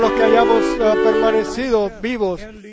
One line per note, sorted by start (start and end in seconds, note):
0.00 0.38 B3
0.00 0.40 D4
0.00 0.77 G4
0.00 0.79 B4
0.41 0.76 C#4
0.41 0.79 E4
0.76 1.53 D4
0.76 1.55 F#4
0.76 1.58 F#4
0.76 1.56 A4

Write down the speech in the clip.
los que hayamos eh, permanecido vivos